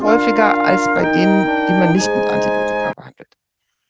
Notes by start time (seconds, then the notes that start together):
0.00 D4 F4 A#4
0.06 F5
0.99 D#4 G5
1.46 D4
1.96 G#3 D#4 C5 G#5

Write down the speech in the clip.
häufiger als bei denen, die man nicht mit Antibiotika behandelt.